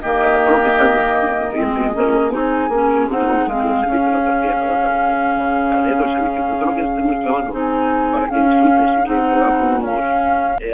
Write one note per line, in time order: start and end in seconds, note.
0.00 1.58 D#3
0.00 1.53 A#3
0.00 1.54 G4
0.00 2.31 D#5
1.53 1.92 C4
1.53 10.57 G#4
1.60 1.95 G#3
1.93 2.33 A#3
1.93 2.30 C#4
2.30 2.68 C4
2.30 2.69 D#4
2.30 3.09 G#5
2.68 3.07 A#3
2.68 3.10 C#4
3.10 3.46 C4
3.10 3.49 D#4
3.10 3.48 F#5
3.46 3.85 G#3
3.46 3.84 C4
3.46 7.52 F5
3.84 7.50 C#4
3.84 5.37 C#4
5.37 7.48 C#3
7.51 8.29 C4
7.51 8.28 D#4
7.51 8.29 G#5
8.28 9.02 C#4
8.28 9.06 C#4
8.28 9.05 F5
9.02 9.80 C4
9.02 9.79 D#4
9.02 9.82 F#5
9.80 10.57 C#4
9.80 10.58 C#4
9.80 10.58 F5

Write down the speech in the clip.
a, todo lo que está en nuestra mano. Evidentemente, a lo mejor nosotros no podemos hacer el servicio en una tortilla de patata porque para todo el servicio, pero todo lo que está en nuestra mano para que disfrutes y que podamos eh,